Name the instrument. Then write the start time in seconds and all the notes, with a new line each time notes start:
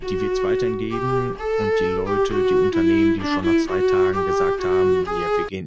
viola
0.02 F#4
0.90 G4
1.39 A4
2.06 G4
2.31 F#4
2.72 E4
3.22 D4
3.43 E4
3.68 F#4
4.13 G4
4.58 F#4
5.05 G#4